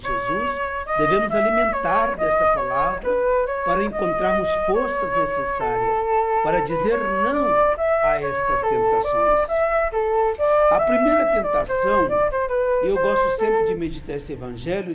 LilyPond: \new Staff \with { instrumentName = "flute" } { \time 4/4 \tempo 4 = 139 cis''2 dis''4 e''4 | cis''4 dis''4 cis''4 b'4 | cis''4 dis''2 cis''4~ | cis''4 a'2~ a'8 b'8 |
cis''4 d''4 e''4 cis''4 | a'4 d''4 e''4 a'4 | d''4 e''4. d''8 c''4 | d''8 c''8 b'4 c''4 a'4 | }